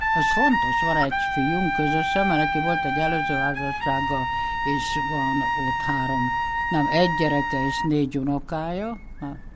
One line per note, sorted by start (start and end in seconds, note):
0.00 0.51 A5
0.51 1.05 A#5
1.10 3.54 G5
3.54 3.81 G#5
3.81 7.90 A#5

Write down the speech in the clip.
az fontos, van egy fiunk közösen, mert neki volt egy előző házassága, és van ott három, nem, egy gyereke és négy unokája.